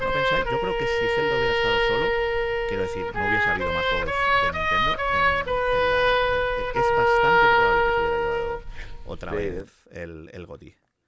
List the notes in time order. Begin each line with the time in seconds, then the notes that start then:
0.00 C5
0.45 A#4
3.14 G#4
3.59 C5
4.06 C#5
4.53 D#5
4.97 C#5
5.46 B4
6.74 A#4